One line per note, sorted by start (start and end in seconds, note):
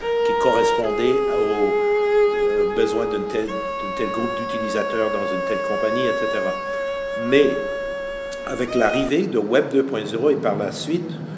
0.00 0.83 A#4
0.83 3.44 G#4
3.47 8.67 C#5
8.67 9.09 D#5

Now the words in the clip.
qui correspondait aux euh, besoins d'un tel, tel, groupe d'utilisateurs dans une telle compagnie, etc. Mais avec l'arrivée de Web 2.0 et par la suite